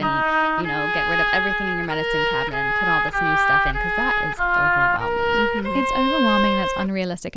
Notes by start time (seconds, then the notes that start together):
0.01 D#4
0.64 G#4
1.88 A#4
2.51 G#4
3.12 G4
3.73 G#4
4.37 F4
4.99 A#4
5.64 C5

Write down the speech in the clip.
and you know get rid of everything in your medicine cabinet and put all this new stuff in because that is overwhelming. Mm-hmm. It's overwhelming that's unrealistic.